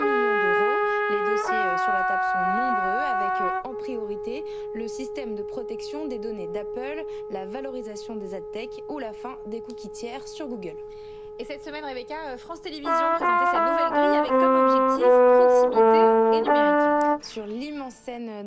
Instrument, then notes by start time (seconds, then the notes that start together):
trombone
0.00 G#4
1.47 F#4
3.63 G#4
12.85 E4
13.21 F4
13.54 E4
13.91 D4
14.28 C4
14.99 B3
15.73 A3
16.47 D4